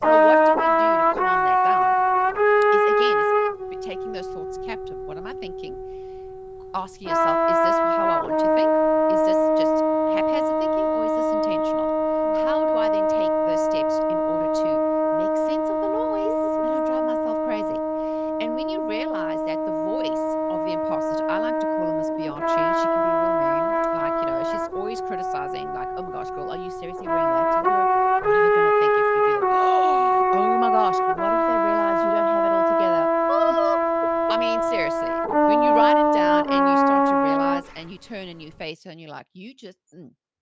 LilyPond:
\new Staff \with { instrumentName = "trombone" } { \time 4/4 \tempo 4 = 51 dis'8 e'8 fis'4 gis'4 fis'4~ | fis'2 e'4 dis'4~ | dis'1~ | dis'1~ |
dis'2. e'4~ | e'4 fis'2 e'8 fis'8 | gis'4 fis'4. e'4.~ | e'2 d'4 cis'4 | }